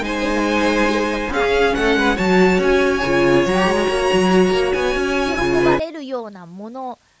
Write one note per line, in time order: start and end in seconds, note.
0.00 1.29 G#3
0.00 1.30 D#4
0.00 1.33 C5
0.00 1.32 G#5
1.29 1.72 C#4
1.29 2.15 C#4
1.29 1.76 G#4
1.29 1.74 F5
1.74 1.96 A3
1.74 1.98 A4
1.74 2.17 F#5
1.96 2.17 G#3
1.96 2.15 B4
2.15 2.58 F#3
2.15 3.01 F#4
2.15 5.58 C#5
2.15 2.60 A5
2.58 3.01 C#4
2.58 3.47 G#5
3.03 3.46 C#3
3.03 3.49 F4
3.46 3.66 F#3
3.46 5.39 F#4
3.46 4.72 A#5
3.66 3.87 G#3
3.88 4.10 A#3
4.12 4.51 F#3
4.51 4.72 A#3
4.72 4.95 B3
4.72 5.80 G#5
4.95 5.38 C#4
5.39 5.80 C#3
5.39 5.80 F4
5.59 5.80 B4